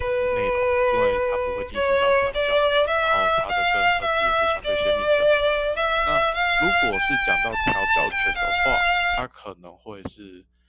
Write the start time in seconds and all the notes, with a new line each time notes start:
0.00 B4
1.74 C#5
2.34 D5
2.87 E5
3.49 F5
4.01 E5
4.64 D5
5.76 E5
6.34 F5
6.92 G5
7.52 A5
8.10 G5
8.35 F5